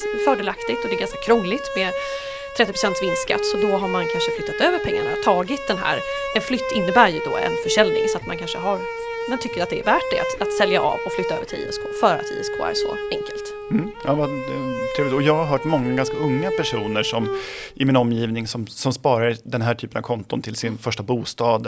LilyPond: \new Staff \with { instrumentName = "violin" } { \time 4/4 \tempo 4 = 110 gis'4 ais'4 cis''2~ | cis''4 c''4 gis'4 ais'4 | gis'2 cis''2 | c''4 ais'4 a'4 ais'4~ |
ais'2 c''4 gis'4 | ais'4 gis'2.~ | gis'4. ais'8 c''2~ | c''8 ais'8 a'2~ a'8 g'8 | }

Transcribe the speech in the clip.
fördelaktigt och det är ganska krångligt med 30% vinstskatt så då har man kanske flyttat över pengarna och tagit den här. En flytt innebär ju då en försäljning så att man kanske har men tycker att det är värt det att, att sälja av och flytta över till ISK för att ISK är så enkelt. Mm, ja, vad trevligt. Och jag har hört många ganska unga personer som i min omgivning som, som sparar den här typen av konton till sin första bostad